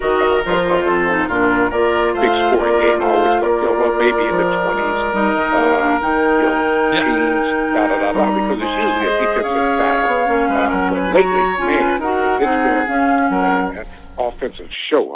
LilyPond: <<
  \new Staff \with { instrumentName = "flute" } { \time 4/4 \tempo 4 = 140 dis''4 c''2 ais'4 | d''4 f''4 d''4 f''4 | d''1 | dis''4 f''4 g''2~ |
g''2. ais''4 | gis''4 dis''4 f''2~ | f''4 fis''8 gis''8 ais''4 gis''4 | fis''2 f''4 fis''4 | }
  \new Staff \with { instrumentName = "oboe" } { \time 4/4 ais'2 a'4 f'4 | ais'4 c''4 ais'4 c''4 | ais'1~ | ais'1~ |
ais'1 | c''2 cis''2~ | cis''8 b'8 ais'8 b'8 cis''4. b'8 | ais'4 gis'2 ais'4 | }
  \new Staff \with { instrumentName = "clarinet" } { \time 4/4 fis'4 f'4. dis'8 d'4 | f'1~ | f'1 | dis'4. d'8 dis'2~ |
dis'1~ | dis'4 gis'2. | cis'2 fis'4 f'4 | fis'4 dis'4 cis'2 | }
  \new Staff \with { instrumentName = "bassoon" } { \time 4/4 dis4 f4 f,4 ais,4 | ais4 a4 ais4 a4 | ais2 f4 gis4 | g8 dis8 ais4 dis2~ |
dis2 dis'4 g4 | gis2 cis'4. b8 | ais8 gis8 fis2 cis'4 | dis'4 c'4 cis'4 fis4 | }
>>